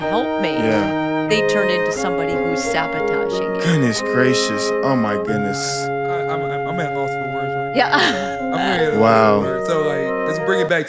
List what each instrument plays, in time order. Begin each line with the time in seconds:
0.00 trombone D#4, tuba D#4, horn A#4, trumpet G5
0.65 tuba D#3
1.28 tuba G#3, horn C5, trumpet D#5
1.95 tuba C#4, trombone C#4, horn G#4, trumpet F5
2.31 tuba C4
2.64 tuba A#3, horn A#4
2.97 tuba G#3
3.30 tuba F#3, trumpet D#5
3.93 tuba G#3, trombone C4, horn G#4
5.26 tuba C#3, trombone C#4, trumpet F5
8.10 tuba C#4
8.39 tuba C4
8.74 tuba A#3, horn A#4
9.07 tuba G#3
9.40 tuba F#3, trumpet D#5
10.04 trombone C4
10.36 trombone A#3